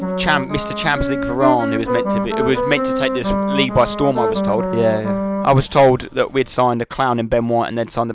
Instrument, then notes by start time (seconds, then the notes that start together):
bassoon
0.00 F#3
0.48 G#3
0.91 C#4
1.39 D4
1.57 C#4
1.85 B3
2.03 G3
2.29 A3
2.54 B3
2.74 C4
3.22 G3
3.67 G#3
4.13 A3
4.33 G3
4.56 F#3
5.03 G3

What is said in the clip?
champ, Mr. Champions League Varane, who was meant to be, who was meant to take this league by storm. I was told. Yeah, yeah. I was told that we'd signed a clown in Ben White and then signed the